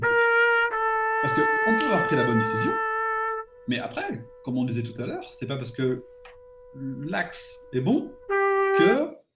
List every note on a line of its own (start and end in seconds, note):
0.02 0.71 A#4
0.71 3.45 A4
3.45 8.28 B4
8.29 8.95 G4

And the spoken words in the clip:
dur. Parce qu'on peut avoir pris la bonne décision, mais après, comme on disait tout à l'heure, c'est pas parce que l'axe est bon que